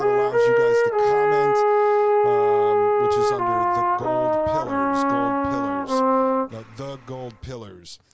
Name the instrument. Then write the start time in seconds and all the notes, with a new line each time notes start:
trombone
0.00 G#4
0.32 A#4
0.92 G#4
3.38 F4
4.03 D#4
4.66 C#4
5.87 C4